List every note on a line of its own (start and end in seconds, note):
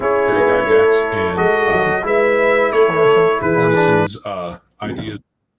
0.00 0.33 C#4
0.00 1.36 E4
0.00 0.64 G#4
0.00 1.36 C#5
0.36 0.66 B3
0.66 1.35 A3
0.66 2.05 A4
1.36 1.70 G#3
1.36 2.02 F#4
1.36 2.04 D#5
1.71 2.03 F#3
2.02 2.71 G#3
2.02 3.72 E4
2.02 2.74 B4
2.02 2.72 E5
2.72 3.40 A3
2.72 3.38 A4
2.72 3.40 C#5
3.38 4.07 E3
3.38 4.06 G#4
3.38 4.07 B4
3.74 4.07 D4